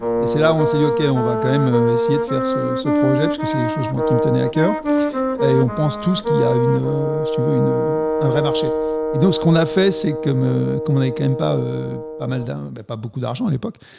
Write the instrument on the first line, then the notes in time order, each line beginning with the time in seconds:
bassoon
0.00 A#2
0.57 A#3
1.13 A3
1.70 A#3
2.26 C4
2.83 D4
3.37 D#4
3.95 D#3
4.53 D#4
4.84 D4
5.12 C4
5.37 A#3
5.66 G#3
6.23 A#3
6.82 D#3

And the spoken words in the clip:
Et c'est là où on s'est dit, OK, on va quand même euh, essayer de faire ce, projet, parce que c'est quelque chose moi, qui me tenait à cœur. Et on pense tous qu'il y a une, euh, si tu veux, une, un vrai marché. Et donc, ce qu'on a fait, c'est que, comme on n'avait quand même pas, euh, pas, mal ben, pas beaucoup d'argent à l'époque,